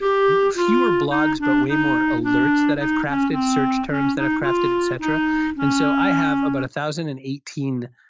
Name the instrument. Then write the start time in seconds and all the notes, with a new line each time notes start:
clarinet
0.00 G4
0.55 F4
1.08 D#4
1.39 D4
1.67 D#4
2.21 D4
2.77 D#4
3.07 C#4
3.31 C4
3.89 C#4
4.16 D#4
4.41 F4
4.98 D#4
5.55 C#4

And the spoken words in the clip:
fewer blogs but way more alerts that i've crafted search terms that i've crafted etc and so i have about 1018